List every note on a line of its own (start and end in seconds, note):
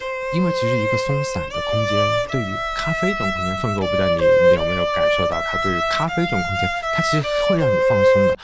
0.00 1.50 C5
1.50 2.26 D5
2.29 3.80 E5
3.81 4.19 D5
4.19 4.56 C5
4.56 5.31 D5
5.31 6.07 E5
6.08 6.82 F5
6.82 7.20 E5
7.23 7.59 D5
7.59 8.35 C5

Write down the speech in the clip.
因为其实一个松散的空间，对于咖啡这种空间，凤哥，我不知道你有没有感受到，它对于咖啡这种空间，它其实会让你放松的。